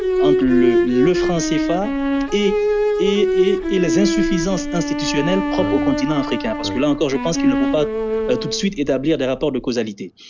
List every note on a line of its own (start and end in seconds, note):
0.00 0.45 F#4
0.48 0.89 F4
0.89 1.11 F#4
1.12 1.34 F4
1.34 1.79 D#4
1.83 2.27 C#4
2.27 3.14 G#4
3.14 3.59 F#4
3.63 4.49 E4
4.49 7.08 D4
7.12 7.33 B3
7.33 7.77 C#4
7.77 8.67 A3